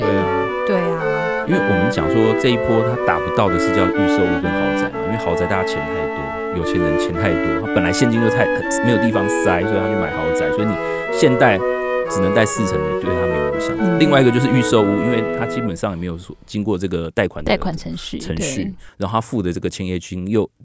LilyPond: <<
  \new Staff \with { instrumentName = "trumpet" } { \time 4/4 \tempo 4 = 122 d''2 fis''4 g''4 | e''2 d''4 e''4 | fis''4 g''4 e''2~ | e''4. d''4 e''4 fis''8~ |
fis''8 gis''4 a''4 gis''4 fis''8~ | fis''4. e''2 dis''8~ | dis''8 cis''2 dis''4 e''8 | fis''2 e''2 | }
  \new Staff \with { instrumentName = "horn" } { \time 4/4 a'4 b'4 c''4 b'4 | g'4 c''4 b'4 a'4~ | a'4 b'4 a'2~ | a'1~ |
a'8 b'4 cis''4 gis'4 cis''8~ | cis''8 b'2 cis''4 b'8~ | b'4. ais'4 b'4. | cis''4 b'8 a'8 gis'2 | }
  \new Staff \with { instrumentName = "viola" } { \time 4/4 fis'4. g'8 a'4 d'4 | e'4 fis'2 e'4 | d'8 cis'8 d'4 cis'2~ | cis'4. f'4 e'4 d'8~ |
d'4. e'2~ e'8~ | e'8 dis'4 gis'4 fis'4.~ | fis'8 gis'4 fis'2 e'8~ | e'4 dis'4 b2 | }
  \new Staff \with { instrumentName = "bassoon" } { \time 4/4 d'8 cis'8 b4 a4 g4 | c'8 b8 a4 b4 cis'4 | d'4 g4 a2~ | a4. d'4 cis'4 d'8~ |
d'8 b4 cis'4 b4 a8~ | a8 b4 e4 ais4 b8~ | b8 e4 fis4 b8 a8 gis8 | a8 fis8 b4 e2 | }
>>